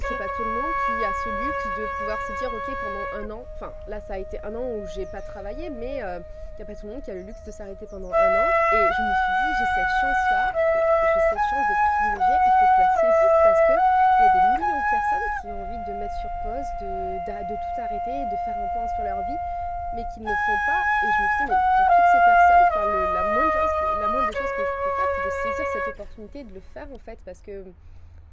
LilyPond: \new Staff \with { instrumentName = "flute" } { \time 4/4 \tempo 4 = 74 cis''1 | dis''1~ | dis''2 e''4 fis''4~ | fis''4 e''4 gis''4 fis''4 |
e''4 fis''4 gis''4 f''4~ | f''1~ | f''4 gis''4. fis''8 f''4 | dis''2 cis''2 | }